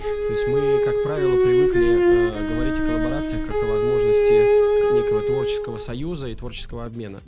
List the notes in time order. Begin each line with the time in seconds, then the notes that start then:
0.00 G#4
1.16 F#4
1.72 F4
2.34 D#4
3.50 G#4